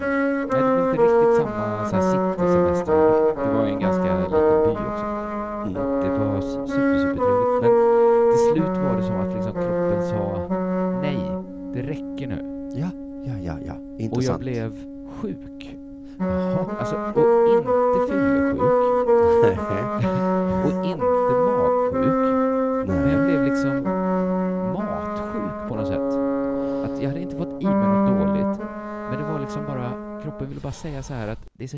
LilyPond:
\new Staff \with { instrumentName = "bassoon" } { \time 4/4 \tempo 4 = 63 cis'8 c'8 ais8 gis8 fis8 f8 dis8 cis8 | fis8 dis8 gis4 cis4 cis'8 b8 | ais4 fis4 f4 fis4 | cis'1~ |
cis'4 fis8 gis8 ais8 b8 cis'8 b8 | ais8 gis8 fis4 b4 c'4 | cis'4 fis4 gis4 cis4~ | cis4 g4 gis2 | }